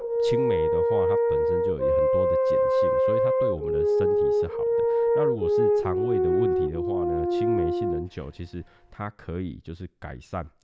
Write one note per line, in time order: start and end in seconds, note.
0.00 1.78 A#4
1.78 3.57 C5
3.58 4.47 G#4
4.49 5.37 A#4
5.37 5.82 G#4
5.82 6.71 F#4
6.72 8.07 F4